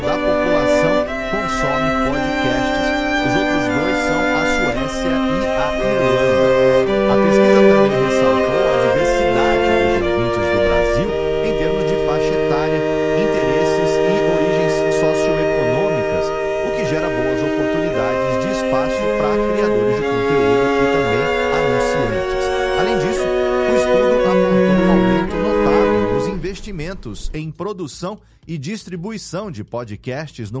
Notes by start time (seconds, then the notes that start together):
0.00 B3 D4 G4 D5
1.06 C4 E5
2.11 D4 G5
3.18 B3
3.69 F5
4.74 C4 D#5
5.78 C3 G4 C5
6.85 G3 B4 D5
7.88 C4 C5 D#5
8.44 A#3
8.95 A3 F4 F5
10.00 A#3 A#4 D5
11.07 D#3 G4 D#5
16.85 D#4
17.92 C4 C5
18.96 G#3 G#4
20.00 C#4 C#5 F5
21.05 B3
22.08 A#3 F#4 F#5
23.17 B3 D#5
23.70 B4
24.18 F#3 C#5
24.75 E4 A#4
25.27 G#3 D#4 G#4 B4